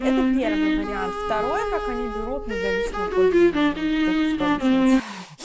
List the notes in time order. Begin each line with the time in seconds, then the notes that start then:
0.00 C4
0.43 D#4
0.83 G#4
2.49 A#4
2.93 G#4
3.11 F#4
3.32 F4
3.53 D4
3.76 D#4
4.39 D4
4.59 C4